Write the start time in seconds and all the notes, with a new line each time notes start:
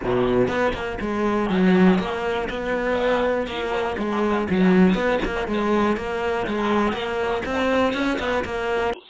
0.03 B2
0.48 B3
0.73 A#3
1.00 G#3
1.49 F#3
1.98 A#3
2.49 B3
3.47 A#3
3.97 G#3
4.50 F#3
4.94 B3
5.24 A#3
5.47 G#3
5.96 A#3
6.47 G#3
6.92 A#3
7.45 C4
7.93 C#4
8.19 B3
8.44 A#3